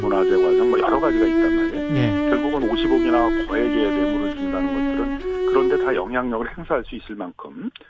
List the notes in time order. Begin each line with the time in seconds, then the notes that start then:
0.00 F#4
0.86 E4
1.73 D4
2.60 E4
3.49 D4
4.35 C#4
5.19 F#4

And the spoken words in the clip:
문화재 과정 뭐 여러 가지가 있단 말이에요. 예. 결국은 50억이나 거액의 뇌물을 준다는 것들은 그런데 다 영향력을 행사할 수 있을 만큼